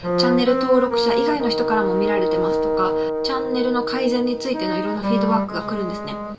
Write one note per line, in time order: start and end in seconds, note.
0.02 0.45 F3
0.45 0.90 C4
0.90 1.35 A#3
1.38 4.52 D#3
4.52 4.98 D#4
5.01 5.47 G3
5.47 6.35 G#3